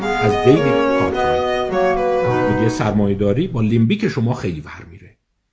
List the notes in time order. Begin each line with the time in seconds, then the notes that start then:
0.00 G#3 B3 G#4 F5
0.30 D#5
0.55 A#3 C#4 C#5
0.85 F#4
1.12 B3 D#5
1.69 F#3 A#3 C#5
1.96 B4
2.26 B2 D#4